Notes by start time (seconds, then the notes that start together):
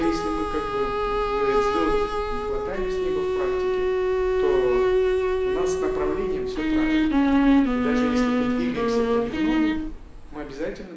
0.00 G#4
2.74 F#4
6.57 D#4
7.11 C#4
7.65 B3
8.75 A#3
9.33 D#4